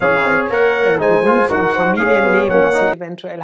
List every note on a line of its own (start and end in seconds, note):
0.00 0.24 C#4
0.00 0.50 G#4
0.00 1.00 C#5
0.00 0.47 F5
0.24 0.49 C4
0.49 0.98 A#3
0.49 0.98 A#4
0.49 1.00 F#5
0.98 1.48 G#3
0.98 1.23 D#4
0.98 1.49 C5
0.98 1.50 G#5
1.26 1.49 F4
1.49 1.99 D#4
1.49 1.98 F#4
1.49 1.73 A#4
1.49 1.96 F#5
1.73 1.98 C5
1.96 2.23 C#4
1.96 2.48 G#4
1.96 2.93 C#5
1.96 2.45 F5
2.23 2.48 B3
2.48 2.93 A#3
2.48 2.73 C#4
2.48 2.93 F#5
2.73 2.93 D#4